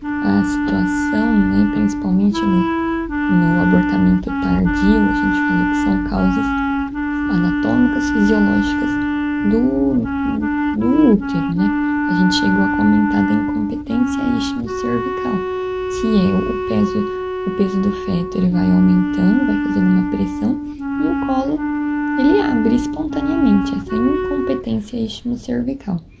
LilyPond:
\new Staff \with { instrumentName = "clarinet" } { \time 4/4 \tempo 4 = 78 d'2. e'4 | d'4. cis'8 d'2 | cis'4 d'2.~ | d'4 cis'8 d'8 e'8 cis'8 d'4~ |
d'2 cis'4 fis'4~ | fis'1 | d'2. cis'4 | d'2 cis'4 fis'4 | }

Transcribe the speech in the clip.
a situação, né, principalmente no, no abortamento tardio, a gente falou que são causas anatômicas, fisiológicas do, do útero, né? A gente chegou a comentar da incompetência istmo-cervical, que é o peso, o peso do feto, ele vai aumentando, vai fazendo uma pressão, e o colo, ele abre espontaneamente, essa incompetência istmo-cervical.